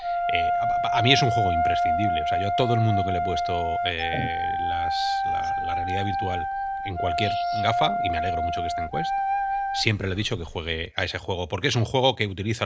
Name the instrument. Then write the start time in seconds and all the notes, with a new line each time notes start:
flute
0.00 F5
3.97 G5
6.92 F5
8.88 G5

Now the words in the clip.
eh, a, mí es un juego imprescindible. O sea, yo a todo el mundo que le he puesto eh, la, la, realidad virtual en cualquier gafa, y me alegro mucho que esté en Quest, siempre le he dicho que juegue a ese juego, porque es un juego que utiliza